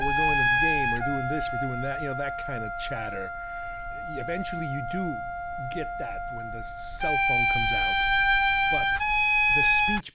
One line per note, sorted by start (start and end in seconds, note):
0.00 0.99 G#5
0.99 6.99 F5
6.99 8.99 G5
9.00 10.00 G#5